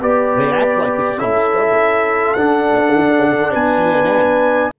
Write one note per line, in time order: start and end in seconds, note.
0.00 1.17 B3
0.00 1.18 G4
0.00 1.17 B4
0.00 1.19 D5
1.17 2.35 C#4
1.17 2.36 E4
1.17 3.51 A4
1.17 2.34 E5
2.34 3.53 D4
2.34 4.71 D4
2.34 3.51 F#5
3.51 4.71 B3
3.51 4.69 B4
3.51 4.71 G#5